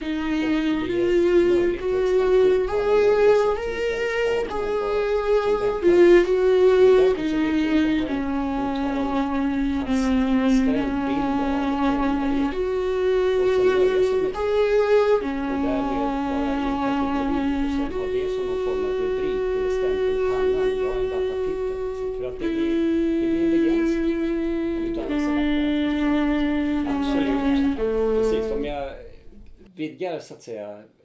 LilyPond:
\new Staff \with { instrumentName = "viola" } { \time 4/4 \tempo 4 = 67 dis'4 f'4 fis'4 gis'4 | ais'4 gis'4. f'8 fis'4 | dis'4 cis'2 c'4 | cis'2 fis'2 |
gis'4 cis'2. | fis'1~ | fis'4 e'2. | d'2 cis'4 a4 | }